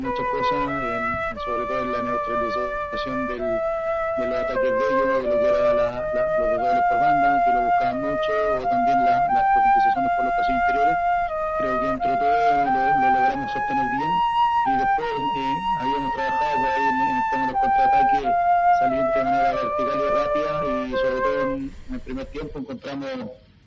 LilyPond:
\new Staff \with { instrumentName = "flute" } { \time 4/4 \tempo 4 = 89 b'4 e''4 d''2~ | d''4 e''4.~ e''16 c''4 d''16~ | d''8. dis''4 f''2 dis''16~ | dis''8. f''4 g''4 f''4~ f''16~ |
f''8. dis''4 f''4 g''4 gis''16~ | gis''8. ais''4 g''8 ais''4.~ ais''16 | a''2 g''4 f''4 | e''8 f''8 d''2 c''4 | }